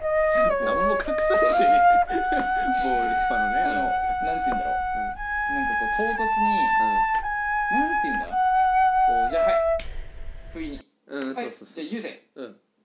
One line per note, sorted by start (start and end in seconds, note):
0.00 0.49 D#5
0.49 1.01 C#5
1.05 1.52 D#5
1.52 2.04 F5
2.06 5.16 F#5
5.16 6.17 G#5
6.17 7.20 A5
7.22 8.25 G#5
8.29 9.29 F#5
9.29 9.81 E5